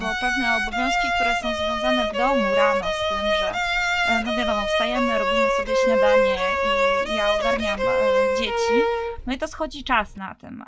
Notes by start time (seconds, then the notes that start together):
0.00 F#5
0.72 F5
1.42 D#5
2.13 C#5
2.82 D#5
3.53 F5
4.25 D#5
4.94 C#5
5.66 C5
6.36 C#5
7.06 D#5
7.41 C#5
7.59 D#5
7.77 C5
8.45 A#4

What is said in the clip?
bo pewne obowiązki, które są związane w domu rano z tym, że e, no wiadomo, wstajemy, robimy sobie śniadanie i ja ogarniam dzieci, no i to schodzi czas na tym.